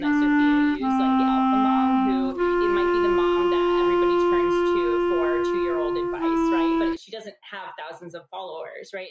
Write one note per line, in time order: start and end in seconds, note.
0.00 0.77 D4
0.79 2.33 C4
2.35 6.18 F4
6.18 6.95 E4